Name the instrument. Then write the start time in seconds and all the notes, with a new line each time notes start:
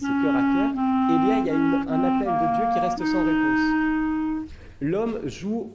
clarinet
0.00 C#4
0.73 C4
1.46 C#4
1.87 C4
2.24 A#3
2.97 D#4